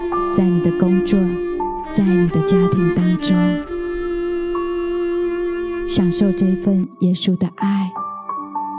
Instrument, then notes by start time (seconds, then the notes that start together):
viola
0.00 F4
1.84 D#4
2.05 F4
2.30 G4
2.76 F4
2.99 D#4
3.19 D4
3.68 F4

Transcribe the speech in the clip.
在你的工作，在你的家庭当中。享受这一份耶稣的爱，